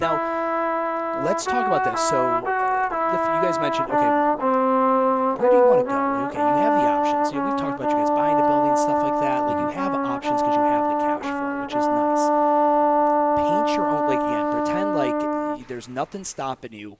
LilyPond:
\new Staff \with { instrumentName = "trombone" } { \time 4/4 \tempo 4 = 123 e'2. fis'4 | e'4 fis'4 e'2 | d'4 c'2 b4 | cis'4 d'2 cis'4 |
d'1 | cis'4 d'2 cis'4 | d'1~ | d'1 | }